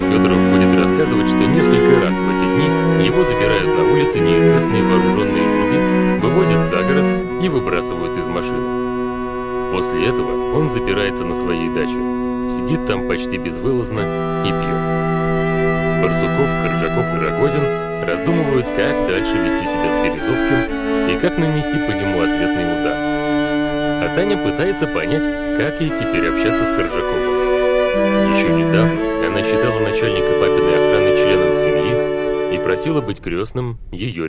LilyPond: <<
  \new Staff \with { instrumentName = "violin" } { \time 4/4 \tempo 4 = 58 fis'4. gis'8 ais'4 b'8 ais'8 | gis'8 ais'8 b'4 cis''4 dis''4~ | dis''1~ | dis''4. e''2~ e''8~ |
e''2~ e''8 a''4 g''8 | fis''1~ | fis''4 e''4 d''2 | cis''4 d''2. | }
  \new Staff \with { instrumentName = "violin" } { \time 4/4 cis'4 dis'8 f'8 fis'2 | e'4 dis'4 gis'8 fis'4.~ | fis'1~ | fis'4. g'2~ g'8~ |
g'8 gis'4 a'2~ a'8~ | a'1~ | a'2 b'2 | a'1 | }
  \new Staff \with { instrumentName = "viola" } { \time 4/4 ais4 b4 cis'4 dis'8 fis'8 | b2~ b8 ais8 b4~ | b1~ | b1~ |
b4. cis'8 d'8 e'8 d'8 e'8 | cis'8 d'2.~ d'8~ | d'4 e'4 fis'4 e'4~ | e'4 fis'2. | }
  \new Staff \with { instrumentName = "cello" } { \time 4/4 fis,4 fis4. e8 dis4 | e8 fis8 gis8 fis8 e8 fis8 b,4~ | b,1~ | b,4. e2~ e8~ |
e4. a8 b8 cis'8 b8 cis'8 | a8 d'4. d2 | d'4 cis'4 b4 g8 e8 | a4 d2. | }
>>